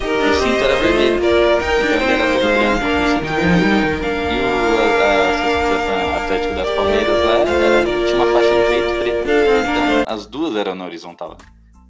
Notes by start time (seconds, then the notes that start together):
0.00 D#4 G4 A#4 D#5
0.20 D4
0.39 C4 C5
0.62 A#3
0.80 A3 F4
1.18 A#3 A#4 D5
1.59 D#4 G5
1.81 D4
1.99 C4 C5
2.20 A#3
2.40 G#3 F5
2.80 A#3 D4 A#4
3.22 D#3 D#4 G5
3.42 F3
3.62 G3
3.83 D#3
4.01 A#3 D4 F5
6.63 G4 D5
6.85 A3
7.03 A#3 F4
7.46 A3 C5 F5
7.85 A#3 A#4 D5
9.24 D4 A4 F5
9.45 C4 D#4
9.64 A#3 D4 A#4
9.86 A3 C5